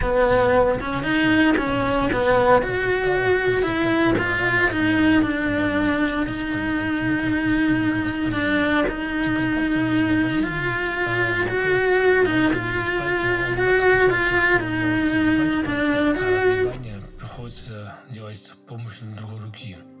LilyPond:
\new Staff \with { instrumentName = "cello" } { \time 4/4 \tempo 4 = 115 b4. cis'8 dis'4 cis'4 | b4 fis'2 e'4 | f'4 dis'4 d'2 | dis'1 |
d'4 dis'2. | f'2 fis'4. dis'8 | f'2 fis'4 f'4 | dis'2 d'4 fis'4 | }